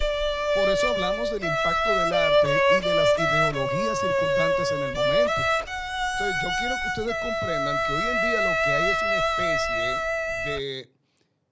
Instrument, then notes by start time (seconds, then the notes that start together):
violin
0.00 D5
1.41 E5
2.12 D5
2.45 C#5
2.82 D5
3.17 E5
3.53 C#5
4.94 D5
5.27 E5
5.67 F#5
7.07 E5